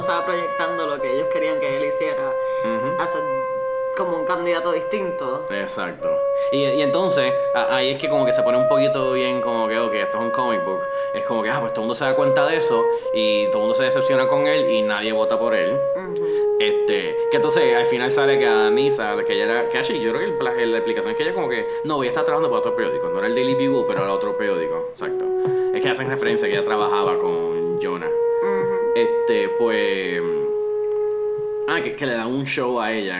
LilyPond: \new Staff \with { instrumentName = "horn" } { \time 4/4 \tempo 4 = 60 cis''4 c''2.~ | c''2 cis''2 | dis''4 cis''2. | c''8 ais'8 c''2 cis''4 |
gis'4 ais'4 gis'4 ais'4~ | ais'2 b'2~ | b'4 fis'4 gis'2 | ais'2 gis'2 | }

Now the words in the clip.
estaba proyectando lo que ellos querían que él hiciera. Hacer como un candidato distinto. Exacto. Y, y entonces, a- ahí es que como que se pone un poquito bien como que, ok, esto es un comic book. Es como que, ah, pues todo el mundo se da cuenta de eso y todo el mundo se decepciona con él y nadie vota por él. Este, que entonces al final sale que a Nisa, que ella era, que actually, yo creo que el la explicación es que ella como que, no, ella está trabajando para otro periódico, no era el Daily Bugle, pero era otro periódico, exacto. Es que hacen referencia que ella trabajaba con Jonah. Este, pues... Ah, que, que le dan un show a ella,